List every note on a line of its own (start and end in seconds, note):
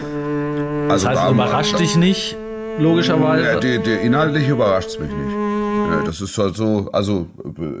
0.00 1.02 D3
1.02 2.03 G#3
2.04 5.08 A3
5.08 6.09 G#3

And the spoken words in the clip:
Also das heißt, da, überrascht da, dich nicht, logischerweise? Ja, die, die, inhaltlich überrascht es mich nicht. Ja, das ist halt so, also